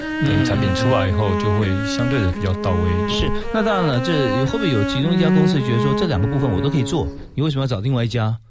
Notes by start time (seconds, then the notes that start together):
0.00 D#4
0.54 C4
1.08 G#3
1.65 C#4
2.33 G#3
3.42 A#3
3.93 C4
4.47 C#4
5.02 F#3
5.57 G#3
6.09 C#3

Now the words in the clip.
跟产品出来以后，就会相对的比较到位一点。是，那当然了，这会不会有其中一家公司觉得说这两个部分我都可以做，你为什么要找另外一家？